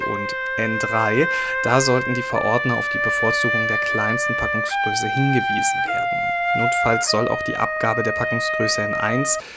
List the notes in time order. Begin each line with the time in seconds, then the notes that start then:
0.00 C5
2.34 D5
4.70 G5
5.87 F5
7.06 D#5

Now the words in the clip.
und N3, da sollten die Verordner auf die Bevorzugung der kleinsten Packungsgröße hingewiesen werden. Notfalls soll auch die Abgabe der Packungsgröße N1